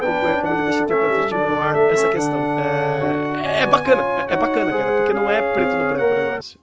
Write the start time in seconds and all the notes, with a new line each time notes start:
0.00 B3 D4 B4 G5
0.25 C#4
0.44 D4 A4 F#5
0.87 A3 C#4 E5
1.09 G3
1.29 F#3 D4 D5
1.49 D3
1.73 A3 E5
1.94 C#4
2.14 D3 D4 F#5
3.00 D4 F#4
3.41 C#4 D5 G#5
3.64 B3
3.84 C#4 F4 C#5
4.27 D#4 F#4 F#5
4.70 G#3 G#4 C5
5.11 C#4 C#5 F5
5.56 C4
5.97 A#3 A#4 F#5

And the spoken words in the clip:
como, ele deixa interpretativo no ar essa questão. É, é bacana, é, é, bacana, cara, porque não é preto no branco o negócio.